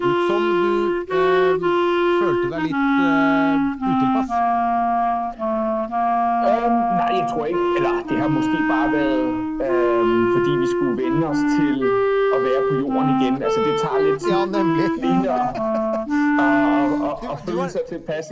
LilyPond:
\new Staff \with { instrumentName = "clarinet" } { \time 4/4 \tempo 4 = 112 f'2 fis'4 f'4~ | f'8. dis'16 cis'2 c'4 | ais2 a4 ais4~ | ais2 f'4 dis'4~ |
dis'2 f'2~ | f'8 e'8 d'4 g'2 | c'4 a'4 g'8 f'8 e'4 | c'8 b8 a4 d'2 | }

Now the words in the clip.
ut som du eh, følte deg litt eh, utilpass. Øhm, nej, jeg tror ikke, eller det har måske bare været, øhm, fordi vi skulle vende os til at være på jorden igen. Altså det tager lidt tid Ja, nemlig. lige at, at, at, at, Du- at du føle var- sig tilpas